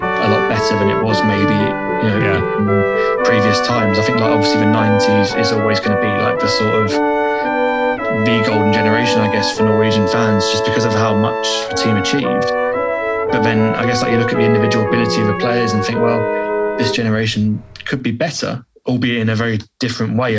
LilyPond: <<
  \new Staff \with { instrumentName = "trumpet" } { \time 4/4 \tempo 4 = 113 d''4 cis''4 d''4 b'4~ | b'4 e''4 d''4 e''4 | fis''4 g''4 fis''8 e''8 d''4 | e''4 fis''4 g''4 e''4 |
fis''4 gis''4 a''2~ | a''4.~ a''16 gis''16 fis''4 d''4 | e''4 fis''2 e''8 dis''8 | cis''2 b'2 | }
  \new Staff \with { instrumentName = "horn" } { \time 4/4 a'2. g'8 a'8 | g'8 a'8 b'2 a'4~ | a'4 b'4 cis''4 b'4~ | b'8 a'4. b'4 a'4~ |
a'4 b'4 cis''2~ | cis''2. b'4~ | b'8 a'4. b'2~ | b'4 ais'2 gis'8 g'8 | }
  \new Staff \with { instrumentName = "trombone" } { \time 4/4 fis'4 e'4 d'2 | g'2 fis'4 e'4 | d'2 cis'4 fis'4 | e'4 d'2 e'4 |
d'2 e'2~ | e'2 cis'4 fis'4 | e'4 d'8 e'8 fis'4 gis'4~ | gis'4 fis'4 dis'2 | }
  \new Staff \with { instrumentName = "tuba" } { \time 4/4 fis8 g8 a8 g8 fis8 d8 g8 fis8 | e8 fis8 g8 a8 b4 cis'4 | d'4 b4 ais4 b4 | cis'4 d'4 b4 cis'4 |
d'4 b4 a2~ | a2 ais4 b4 | cis'4 d'8 cis'8 b8 ais8 gis8 fis8 | f4 fis4 gis2 | }
>>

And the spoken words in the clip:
a lot better than it was maybe you know Yeah. in previous times. I think like obviously the nineties is always going to be like the sort of the golden generation, I guess, for Norwegian fans, just because of how much the team achieved. But then I guess like you look at the individual ability of the players and think, well, this generation could be better, albeit in a very different way.